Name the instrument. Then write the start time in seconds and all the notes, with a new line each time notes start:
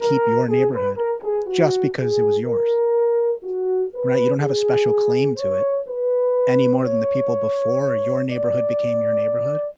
horn
0.00 A#4
0.48 G#4
0.74 B4
0.96 A#4
1.23 G#4
1.46 F#4
1.98 G#4
2.43 A#4
3.42 F#4
3.93 B4
4.37 G#4
5.35 C#5
5.86 B4
6.82 C#5
8.28 D5